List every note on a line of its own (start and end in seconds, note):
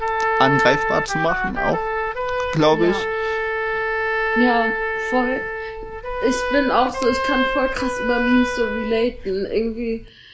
0.00 1.08 A4
1.08 1.27 G4
1.27 1.49 F#4
1.54 1.72 G4
1.72 2.15 A4
2.15 2.58 B4
2.58 6.03 A4
6.03 6.89 B4
6.93 7.77 C5
7.77 9.06 B4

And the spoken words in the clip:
angreifbar zu machen, auch, glaube ja. ich. Ja, voll ich bin auch so, ich kann voll krass über Memes so relaten. Irgendwie